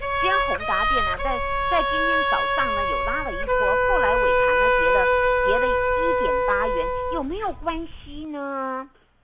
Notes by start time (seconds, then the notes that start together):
0.00 C#5
0.58 D#5
1.17 C#5
3.47 B4